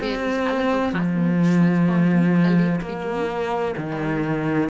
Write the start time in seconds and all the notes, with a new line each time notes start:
0.00 C4
0.92 F3
2.80 A#3
3.76 D#3